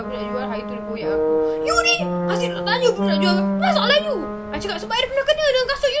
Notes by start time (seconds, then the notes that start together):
0.00 G#3
1.00 D#3
1.98 F3
2.96 G3
3.93 G#3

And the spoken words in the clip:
Bila nak jual Hari tu dia koyak aku. You ni Asyik tak tanya Bila nak jual. Apa soalan you? I cakap sebab I dah pernah kena Dengan kasut you